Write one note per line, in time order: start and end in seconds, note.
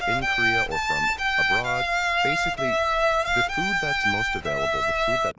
0.00 0.21 F5
0.21 0.68 G5
0.71 1.17 A5
1.18 1.63 G5
1.63 2.56 F5
2.57 3.25 E5
3.25 3.48 F5
3.48 4.41 G5
4.44 5.31 E5